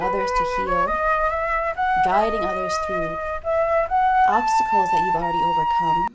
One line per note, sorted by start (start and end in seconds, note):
0.00 0.66 B4
0.66 0.87 C#5
0.87 1.30 D#5
1.30 1.74 E5
1.75 2.09 F#5
2.10 2.19 E5
2.19 3.41 D#5
3.43 3.87 E5
3.88 4.31 F#5
4.31 5.19 A5
5.20 6.08 A#5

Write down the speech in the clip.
others to heal, guiding others through obstacles that you've already overcome,